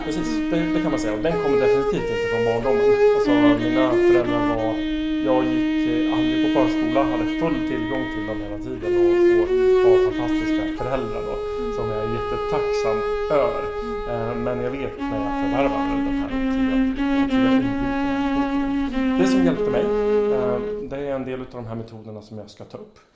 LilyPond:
\new Staff \with { instrumentName = "viola" } { \time 4/4 \tempo 4 = 92 dis'2 gis'4 ais'4 | gis'4 d'8 dis'8 f'8 d'8 dis'4~ | dis'1~ | dis'4. f'4 fis'4 dis'8~ |
dis'8 gis'2.~ gis'8~ | gis'2. cis'4~ | cis'4 c'4 cis'8 c'8 cis'4~ | cis'4 c'4 gis2 | }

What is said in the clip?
precis. Mm. Det, det kan man säga. Och den kommer definitivt inte från barndomen. Alltså mina föräldrar var... Jag gick eh, aldrig på förskola, hade full tillgång till dem hela tiden och, och Mm. har fantastiska föräldrar då. Som jag är jättetacksam över. Mm. Eh, Men jag vet när jag förvärvade den här otrygga, otrygga undvikande anknytningen. Mm. Det som hjälpte mig, eh, det är en del av de här metoderna som jag ska ta upp.